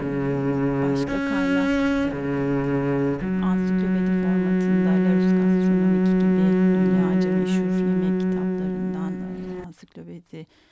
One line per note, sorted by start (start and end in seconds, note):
0.00 1.07 C#3
1.08 2.11 C#4
2.11 3.19 C#3
3.21 9.64 F#3